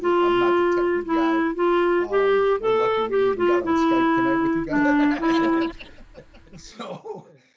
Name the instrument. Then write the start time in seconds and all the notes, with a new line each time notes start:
clarinet
0.00 F4
1.05 E4
1.55 F4
2.09 G4
2.60 A4
3.09 G4
3.36 F4
3.62 E4
4.67 D4
5.17 E4